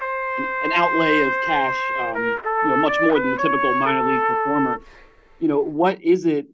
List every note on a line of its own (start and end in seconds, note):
0.00 2.14 C5
2.14 2.38 A#4
2.44 2.87 A4
2.87 3.11 D5
3.14 3.37 B4
3.37 3.85 C#5
3.85 4.81 A4